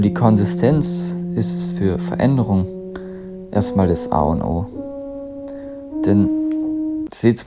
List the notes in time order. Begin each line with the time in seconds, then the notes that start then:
0.00 F3
2.35 F#3
3.55 B3
4.74 C#4
5.90 D#4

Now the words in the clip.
die Konsistenz ist für Veränderung erstmal das A und O. Denn seht's